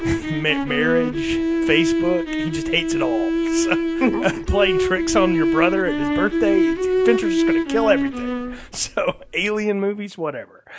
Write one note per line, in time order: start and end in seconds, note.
0.00 0.21 E4
0.21 0.44 D#4
0.48 0.67 C#4
0.67 1.13 B3
1.13 2.26 E4
2.26 2.49 D#4
2.49 4.44 E4
4.47 4.93 F#4
4.96 5.84 E4
5.84 6.30 D4
6.31 6.76 E4
6.76 7.21 F#4
7.21 7.65 E4
7.65 8.11 C#4
8.12 8.58 B3